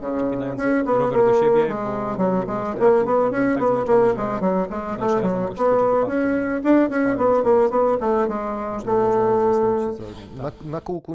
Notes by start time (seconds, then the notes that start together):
0.00 C#3
0.56 C#4
0.85 B3
1.12 A#3
1.67 G#3
2.17 F#3
2.46 G#3
2.79 A#3
3.05 B3
3.30 C#4
3.58 B3
3.86 A#3
4.17 G#3
4.40 F#3
4.70 G#3
4.99 A3
5.22 F#3
5.56 B3
6.06 C#4
6.63 D4
6.89 C#4
7.17 B3
7.43 A#3
7.70 B3
8.00 A3
8.27 G#3
8.85 A3